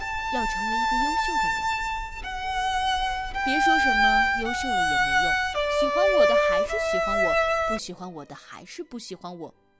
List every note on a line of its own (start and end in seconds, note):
0.00 2.22 A5
2.23 3.33 F#5
3.33 4.44 G5
4.45 5.54 F#5
5.54 6.65 D5
6.68 7.79 E5